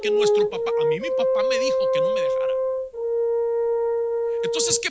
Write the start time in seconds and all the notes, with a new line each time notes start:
0.00 G#4
0.51 A#4
0.99 C5
2.93 A#4